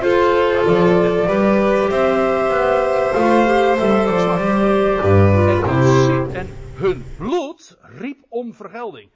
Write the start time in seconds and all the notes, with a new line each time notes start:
0.00 F4 A4 C5
0.65 F3 D5
1.27 G3 G4 B4
1.89 C4 C5 E5
2.49 B3
3.13 A3 F4 F5
3.45 G4
3.77 G3 A4 E5
4.05 F3 D5
4.37 G3 G4
5.01 G2 B4
5.33 F4
5.64 C3 E4 G4 C5